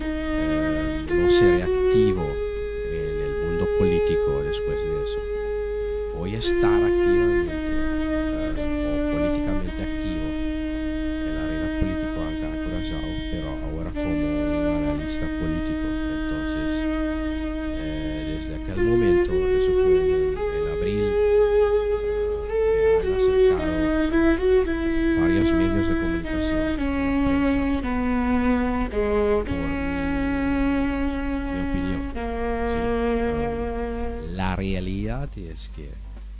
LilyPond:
\new Staff \with { instrumentName = "viola" } { \time 4/4 \tempo 4 = 56 dis'4 f'8 fis'8 gis'2~ | gis'2 f'4 dis'4 | d'4 dis'2.~ | dis'4 d'4 dis'2~ |
dis'4. f'8 fis'4 gis'4~ | gis'4 a'8 fis'8 dis'8 e'16 fis'16 e'4~ | e'8 dis'8 cis'4 b4 gis8 cis'8~ | cis'2 ais2 | }